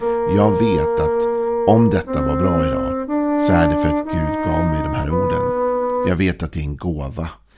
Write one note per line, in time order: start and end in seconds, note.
0.00 2.02 A#3
2.06 3.07 C4
3.07 4.04 D4
4.04 5.06 D#4
5.08 6.10 B3